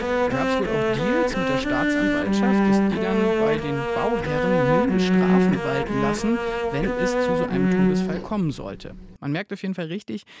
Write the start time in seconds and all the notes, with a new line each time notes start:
0.00 B3
0.31 C4
0.65 A3
0.98 B3
1.33 C4
1.63 D4
2.26 G3
2.95 A3
3.58 A#3
4.25 B3
4.88 F#3
5.54 A#3
5.87 G#3
6.17 A#3
6.85 B3
7.49 F#3